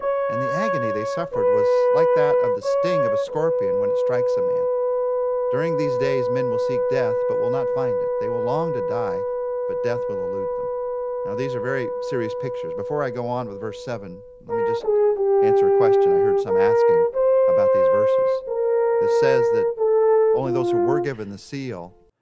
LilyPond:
\new Staff \with { instrumentName = "horn" } { \time 4/4 \tempo 4 = 91 cis''2 b'2 | cis''4 b'2.~ | b'1~ | b'1~ |
b'1~ | b'2 ais'8 gis'8 g'4~ | g'4 ais'4 c''2 | ais'2 a'4 f'4 | }